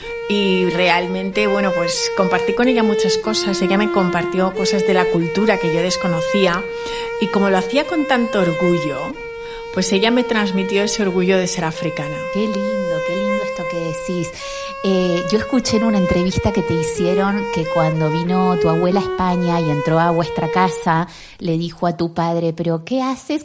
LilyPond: \new Staff \with { instrumentName = "violin" } { \time 4/4 \tempo 4 = 92 ais'2 c''4 ais'4 | a'4 f'2 a'4 | ais'4 c''4 ais'2 | c''2 ais'2~ |
ais'2 c''2~ | c''2 cis''2 | c''4 ais'4 gis'8 ais'8 c''8 ais'8 | gis'4 fis'8 b'4. ais'4 | }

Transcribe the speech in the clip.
y realmente, bueno, pues compartí con ella muchas cosas. Ella me compartió cosas de la cultura que yo desconocía y como lo hacía con tanto orgullo, pues ella me transmitió ese orgullo de ser africana. Qué lindo, qué lindo esto que decís. Eh, yo escuché en una entrevista que te hicieron que cuando vino tu abuela a España y entró a vuestra casa, le dijo a tu padre, pero ¿qué haces?